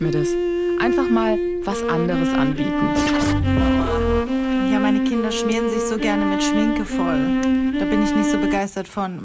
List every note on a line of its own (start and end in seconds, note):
0.01 1.69 F4
1.69 2.10 A#3
2.10 2.53 C4
2.57 3.42 D4
3.43 3.86 C4
3.87 4.26 A#3
4.26 5.12 C4
5.12 5.98 A#3
5.99 6.85 D4
6.89 7.73 C4
7.73 8.58 D4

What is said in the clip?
mir das. Einfach mal was anderes anbieten. Ja, meine Kinder schmieren sich so gerne mit Schminke voll. Da bin ich nicht so begeistert von.